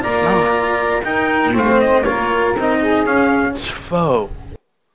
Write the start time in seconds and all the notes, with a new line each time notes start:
0.00 A#3 F4 D5 A#5
1.04 D#4 A#4 G5
1.53 A3 C4 C5 F5
1.80 D#5
2.03 A#3 F4 A#4 C#5
2.55 C4 D#4 D#5
2.79 G#4
3.04 C#4 F5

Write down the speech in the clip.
It's not unity, it's faux